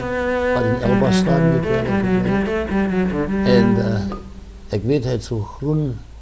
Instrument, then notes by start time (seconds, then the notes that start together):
cello
0.00 B3
0.83 G3
1.05 F#3
1.27 E3
1.63 A3
1.87 G3
2.04 F#3
2.27 G3
2.45 A3
2.70 G3
2.89 F#3
3.11 D3
3.27 G3